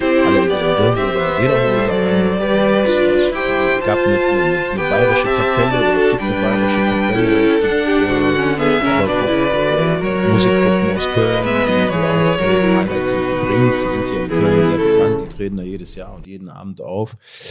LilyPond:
<<
  \new Staff \with { instrumentName = "violin" } { \time 4/4 \tempo 4 = 126 c''4 d''4 e''2 | d''2. g''4 | a''2 g''4 a''4~ | a''4 g''2. |
fis''2 e''4 d''4~ | d''4 cis''2 dis''4 | e''8 dis''8 cis''2 b'4~ | b'2 gis'4 a'4 | }
  \new Staff \with { instrumentName = "violin" } { \time 4/4 g'2 c''2~ | c''4 b'2 c''4~ | c''2 b'4 e''4 | d''8 a'8 b'2 a'4~ |
a'8 g'8 fis'4 gis'8 ais'8 b'4~ | b'4 ais'2 b'4~ | b'2 ais'4 fis'4~ | fis'2 e'2 | }
  \new Staff \with { instrumentName = "viola" } { \time 4/4 e'4 g'2 a'4~ | a'4 g'4 f'4 g'4 | f'2 g'2 | fis'4 d'2 e'4 |
d'4. cis'8 b8 cis'8 d'8 e'8 | fis'1 | b4 gis'4 fis'8 e'8 dis'4~ | dis'2 b4 a4 | }
  \new Staff \with { instrumentName = "cello" } { \time 4/4 c'4 b4 c'8 b8 a8 g8 | fis4 g4 d'4 e'4 | f'2 b4 c'4 | d'4 g2 cis'4 |
d'4 d4. cis8 b,8 cis8 | d8 e8 fis2 b8 ais8 | gis8 fis8 e4 fis4 b,4~ | b,2 e4 cis4 | }
>>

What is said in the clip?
alle entweder ein Dirndl oder eine Lederhose an und ja, es gab eine, eine, eine bayerische Kapelle oder es gibt eine bayerische Kapelle, es gibt äh, aber auch äh, Musikgruppen aus Köln, die, die auftreten. Highlights sind die Brings, die sind hier in Köln sehr bekannt, die treten da jedes Jahr und jeden Abend auf.